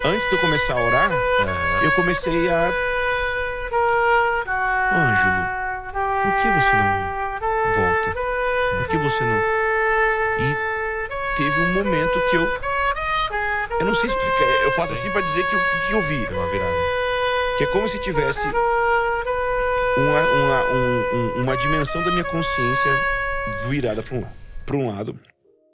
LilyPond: \new Staff \with { instrumentName = "oboe" } { \time 4/4 \tempo 4 = 81 b'4 cis''8 b'8 cis''4 b'4~ | b'4 ais'4 fis'2 | g'2 a'4 b'4 | a'2. cis''4 |
b'4 cis''8 dis''8 gis'8 ais'8 c''4 | cis''2 b'2~ | b'8 ais'16 gis'16 ais'4 b'2~ | b'4 cis''8 dis''8 cis''2 | }